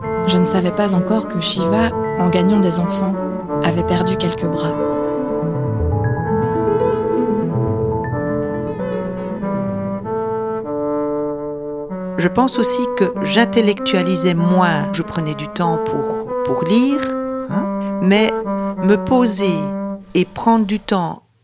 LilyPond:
\new Staff \with { instrumentName = "bassoon" } { \time 4/4 \tempo 4 = 96 a4 gis8 fis8 gis8 e8 a4~ | a8 g8 fis8 d8 a4 d4~ | d2 a2 | a,4 d4 fis4 g4 |
a4 d2 fis4 | b4 g4 c'4 g4 | gis4 a4 b4 c'4 | g4 a8 g8 fis4 g4 | }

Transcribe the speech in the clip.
Je ne savais pas encore que Shiva, en gagnant des enfants, avait perdu quelques bras. Je pense aussi que j'intellectualisais moins, je prenais du temps pour, pour lire, hein, mais me poser et prendre du temps